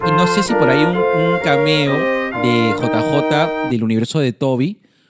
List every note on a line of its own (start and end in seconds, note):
0.00 0.48 F3
0.00 0.45 F4
0.00 0.43 A4
0.00 0.48 C5
0.48 0.93 A#3
0.48 0.94 D4
0.48 0.95 F4
0.48 0.93 A#4
0.93 1.39 A3
0.93 1.40 F4
0.93 1.41 C5
0.93 1.85 F5
1.40 1.87 A#3
1.40 1.86 A#4
1.40 1.85 C#5
1.85 2.34 C4
1.85 2.33 G4
1.85 2.32 C5
1.85 2.31 D#5
2.31 2.78 D4
2.31 2.79 F4
2.31 3.72 A#4
2.31 2.78 F5
2.78 3.71 D#4
2.78 3.72 D#4
2.78 3.72 G5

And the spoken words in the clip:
Y no sé si por ahí un, un cameo de JJ del universo de Toby